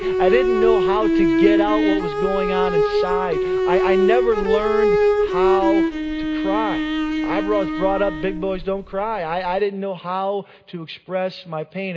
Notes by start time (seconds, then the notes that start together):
0.00 F#4
1.01 E4
1.66 D#4
1.99 G#4
3.31 F#4
4.32 G#4
4.45 A4
4.60 G#4
5.28 F#4
5.61 E4
5.91 D#4